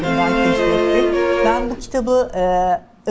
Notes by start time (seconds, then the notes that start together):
0.00 A3 C4 C5 F5
0.56 F4 D#5
1.12 A#3 A#4 C#5